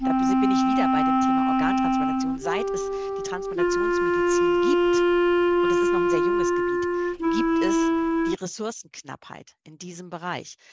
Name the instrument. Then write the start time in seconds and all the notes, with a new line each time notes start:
clarinet
0.00 C4
2.37 G4
3.55 F4
7.19 E4